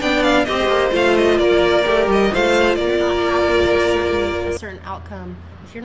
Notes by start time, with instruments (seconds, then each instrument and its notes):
0.00 cello B3, viola D4, violin D5 G5
0.22 violin F5
0.45 cello C4, viola G4, violin C5 D#5
0.67 cello A#3
0.90 cello A3, viola F4, violin F5
1.16 violin D#5
1.38 cello A#3, violin A#4 D5
1.84 cello A3, viola G4
2.07 cello G3, violin D#5
2.31 cello A3, viola F4, violin C5 F5
2.75 cello A#3, violin A#4 D5